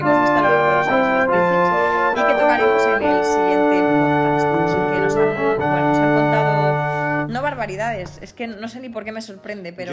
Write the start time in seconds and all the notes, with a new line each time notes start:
0.00 D4 F4 D5 A5
0.42 A#3 G5
0.88 C4 E4 C5
1.28 F3 F4 A5
1.70 A#3 D5
1.94 C#5
2.13 E4 D5 G5
2.38 D4
2.57 A3 E4 C#5
3.00 D4 A4 F#5
3.86 D3
4.50 E3
4.73 F#3
4.95 G3
5.14 A3 E5
5.35 C#4
5.57 D3 D4 F#5